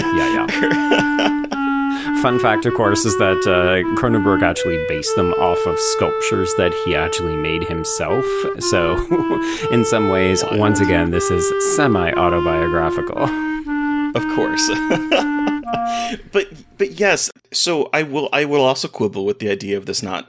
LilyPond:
\new Staff \with { instrumentName = "clarinet" } { \time 4/4 \tempo 4 = 119 e'4 d'2 cis'4 | d'8 fis'8 e'16 fis'16 e'8 fis'4. e'8 | d'4 b'4 a'2~ | a'1 |
g'4 f'4 e'4 a'4~ | a'4 d'4 g'2 | f'2 dis'4 d'4 | dis'2 d'4 ais4 | }